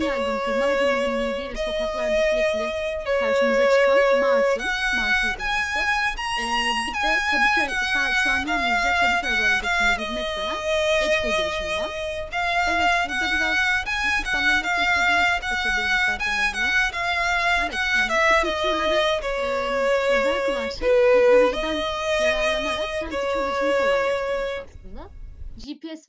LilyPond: \new Staff \with { instrumentName = "violin" } { \time 4/4 \tempo 4 = 78 cis''2 dis''2 | cis''2 fis''4 gis''4 | ais''4 gis''4 fis''4 f''4 | fis''8 f''8 dis''2. |
f''4 fis''4 gis''8 fis''8 f''4 | fis''4 gis''8 fis''8 f''4 fis''8 e''8 | dis''4 cis''2 b'4 | dis''2 cis''2 | }